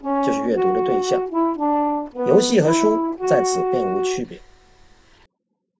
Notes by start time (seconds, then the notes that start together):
0.00 C#4
0.51 F#4
1.29 E4
1.56 D4
2.12 B3
2.62 E4
3.17 F#4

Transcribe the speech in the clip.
就是阅读的对象。游戏和书在此并无区别。